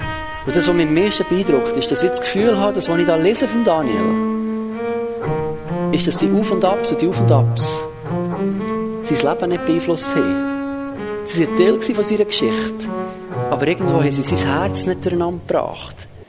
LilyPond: \new Staff \with { instrumentName = "double bass" } { \time 4/4 \tempo 4 = 126 dis'4 d'4 dis'4 ais4 | b4 c'4 d'4 dis'4 | a2 ais4 dis4 | f4 g8 a8 ais4 ais,4 |
dis4 f8 g8 a4 ais4 | c'4 cis'2 gis4 | a4 gis4 a4 fis4 | b,4 cis4 fis,2 | }